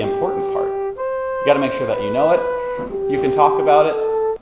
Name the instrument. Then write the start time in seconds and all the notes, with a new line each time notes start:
horn
0.00 G4
0.96 C5
1.91 B4
2.90 G4
3.88 A4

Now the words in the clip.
important part. You got to make sure that you know it, you can talk about it,